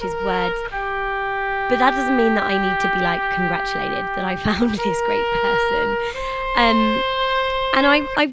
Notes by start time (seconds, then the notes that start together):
0.00 A#4
0.71 G4
4.77 A#4
6.14 C5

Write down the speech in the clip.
his words. But that doesn't mean that I need to be like congratulated that I found this great person. Um, and I, I've